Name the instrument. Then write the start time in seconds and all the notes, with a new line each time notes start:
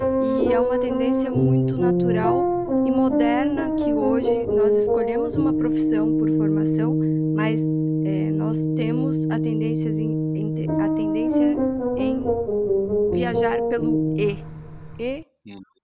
tuba
0.00 C4
0.45 B3
0.88 C4
1.34 C3
1.78 F3
2.23 F4
2.68 C4
3.10 D4
3.57 D#4
3.79 D4
4.00 C4
4.23 A#3
4.46 G#3
4.87 A#3
5.33 D#3
10.68 D#4
11.31 D4
11.57 C4
11.79 B3
11.98 C4
12.25 A#3
12.46 G#3
12.66 G3
12.88 G#3
13.11 F3
13.33 A#3
13.78 D#3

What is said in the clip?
e é uma tendência muito natural e moderna que hoje nós escolhemos uma profissão por formação, mas é, nós temos a tendência, em, a tendência em viajar pelo E. E hum.